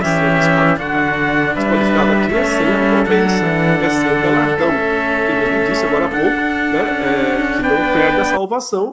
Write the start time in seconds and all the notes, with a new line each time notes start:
0.00 E3 C#4 G4 E5
0.76 D3 D4 F#4 F#5
1.54 G3 B4 E5
2.30 A3 C#4 A4
2.67 G3
3.05 F#3 D4 F#5
3.41 E3
3.82 D3
4.58 A3 C#4 E5
6.11 D4 F#5
6.88 C#4
7.62 B3 B4 G5